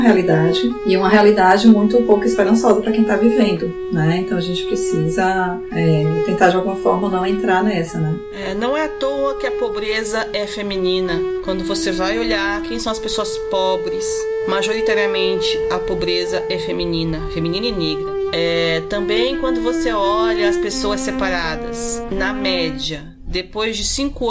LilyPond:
\new Staff \with { instrumentName = "viola" } { \time 4/4 \tempo 4 = 84 fis'4 gis'4 fis'2 | gis'4 fis'2. | gis'4 fis'2 gis'4~ | gis'2. fis'4 |
e'2 a'2~ | a'1 | g'2~ g'8 f'8 e'4 | f'4 c'4 ais4 c'4 | }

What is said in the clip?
realidade e uma realidade muito pouco esperançosa para quem tá vivendo, né? Então a gente precisa é, tentar de alguma forma não entrar nessa, né? É, não é à toa que a pobreza é feminina. Quando você vai olhar quem são as pessoas pobres, majoritariamente a pobreza é feminina, feminina e negra. É, também quando você olha as pessoas separadas, na média, depois de 5